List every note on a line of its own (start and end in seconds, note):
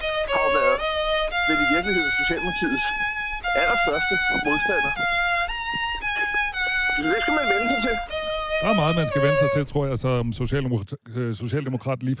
0.00 0.26 D#5
0.27 0.78 C#5
0.78 1.30 D#5
1.31 1.83 F5
1.83 2.35 F#5
2.36 3.40 G#5
3.43 3.92 F5
3.92 4.44 F#5
4.44 4.95 G#5
4.95 5.48 F5
5.48 6.00 A#5
6.01 6.52 G#5
6.52 7.02 F#5
7.02 8.07 F5
8.09 9.10 D#5
9.10 9.63 C#5